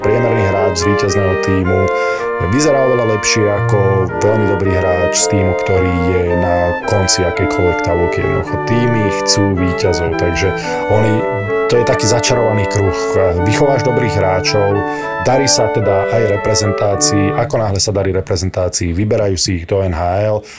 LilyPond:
<<
  \new Staff \with { instrumentName = "trumpet" } { \time 4/4 \tempo 4 = 110 c''4. d''8 dis''4 f''4 | d''2.~ d''8 ais'8~ | ais'8 dis''4 f''2 a''8~ | a''8 g''4 f''4 e''4 d''8~ |
d''4. e''8 fis''8 g''4 fis''8~ | fis''8 e''4 d''8 e''2~ | e''8 fis''2 g''8 a''4 | g''8 fis''8 e''2 d''4 | }
  \new Staff \with { instrumentName = "horn" } { \time 4/4 g'4 gis'4 ais'4 c''4 | ais'2.~ ais'8 f'8~ | f'8 ais'4 c''4 ais'4 c''8~ | c''8 ais'8 a'4. g'4 fis'8~ |
fis'8 b'4 a'4 g'8 a'8 b'8~ | b'4 a'4. b'4 a'8~ | a'1 | d''2 cis''4 a'4 | }
  \new Staff \with { instrumentName = "trombone" } { \time 4/4 dis'4. f'8 g'4 f'4~ | f'2.~ f'8 d'8~ | d'8 dis'2 cis'4 dis'8~ | dis'8 e'4. d'4 cis'8 d'8~ |
d'4. cis'8 dis'8 e'4 d'8~ | d'4 cis'8 d'2 cis'8~ | cis'8 d'2 e'8 fis'8 e'8 | d'4 b'4 a'8 g'8 fis'4 | }
  \new Staff \with { instrumentName = "tuba" } { \time 4/4 c'8 ais8 gis4 g4 a4 | ais2~ ais8 ais,4 gis8~ | gis8 g4 a4 ais4 c'8~ | c'8 cis'4 d'4 a4 d8~ |
d8 g4. fis8 e4 b8 | a8 g8 a8 fis4 g4 a8~ | a8 d2~ d8 d'8 cis'8 | b8 a8 g4 a4 d4 | }
>>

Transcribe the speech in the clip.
priemerný hráč z víťazného týmu, vyzerá oveľa lepšie ako veľmi dobrý hráč z týmu, ktorý je na konci akejkoľvek tabulky. Jednoducho týmy chcú víťazov, takže oni to je taký začarovaný kruh. Vychováš dobrých hráčov, darí sa teda aj reprezentácii, ako náhle sa darí reprezentácii, vyberajú si ich do NHL,